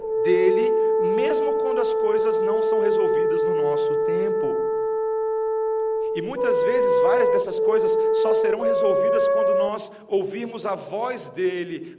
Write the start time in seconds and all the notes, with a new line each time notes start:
0.00 A4
6.35 B4
7.47 A4
8.59 C#5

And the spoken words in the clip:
dEle, mesmo quando as coisas não são resolvidas no nosso tempo. E muitas vezes, várias dessas coisas só serão resolvidas quando nós ouvirmos a voz dele